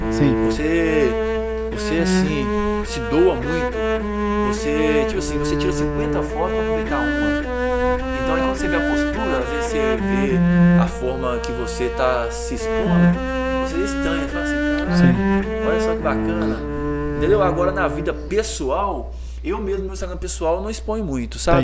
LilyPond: \new Staff \with { instrumentName = "cello" } { \time 4/4 \tempo 4 = 105 a,4 a2 gis8 fis8 | gis4 ais4 b8 a8 gis4 | a4 d2 a4 | d'4 b4 c'4 d'4 |
c'8 ais8 a8 g8 f4 ais4~ | ais2 a8 f8 c'4 | cis'4 d'4 f8 g8 a4 | a,4 d2. | }